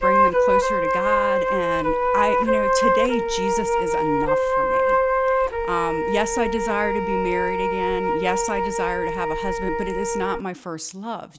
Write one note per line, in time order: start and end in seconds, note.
0.01 0.31 C5
0.31 0.61 B4
0.61 1.83 C5
1.83 2.45 B4
2.46 3.08 C5
3.08 4.26 A#4
4.26 5.49 C5
5.51 10.40 A#4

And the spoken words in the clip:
bring them closer to God. And I, you know, today Jesus is enough for me. Um, yes, I desire to be married again. Yes, I desire to have a husband, but it is not my first love.